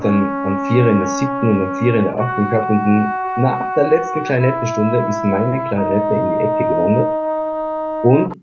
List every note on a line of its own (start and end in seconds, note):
0.00 2.17 C#4
2.18 4.35 F#4
4.35 5.75 E4
5.75 8.28 D#4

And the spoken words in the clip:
dann an Vierer in der siebten und an Vierer in der achten gehabt und nach der letzten Klarinettenstunde ist meine Klarinette in die Ecke gewandert und,